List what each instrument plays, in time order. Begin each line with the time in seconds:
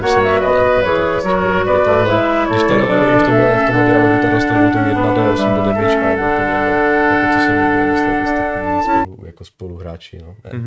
0.00 bassoon A#3, clarinet F#4, oboe C#5, flute F#5
0.23 flute E5
0.40 bassoon B3, oboe B4, flute D#5
0.83 bassoon E3, clarinet G#4, flute C#5
1.23 bassoon F#3, clarinet F#4, oboe A#4
1.65 bassoon B3, oboe B4, flute D5
1.85 bassoon A3
2.06 bassoon G#3, clarinet E4, flute E5
2.45 bassoon A3, oboe A4, flute C#5
2.68 bassoon G3
2.87 bassoon F#3, clarinet D4, flute D5
3.10 bassoon D3
3.26 bassoon A3, flute E5
3.50 clarinet C#4
3.70 bassoon D3, clarinet D4, flute F#5
4.52 bassoon D4
4.73 bassoon C#4
4.94 bassoon B3, oboe B4
5.16 bassoon A3
5.36 bassoon G3, flute E5
5.73 bassoon A3, clarinet C#4, oboe A4
6.15 bassoon D3, clarinet D4, flute F#5
8.23 bassoon D4
8.64 flute A5
8.84 bassoon C#4, clarinet E4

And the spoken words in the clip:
už jsem nehrál RP, to už prostě bylo, vím, že tahle, když tady Jo, jo, odpovím jo. v tomhle, v tomhle dialogu, tady dostanu potom 1D, 8 do damage a je mi úplně jedno, jako co se mě budou myslet ostatní spolu, jako spoluhráči, no, Mhm.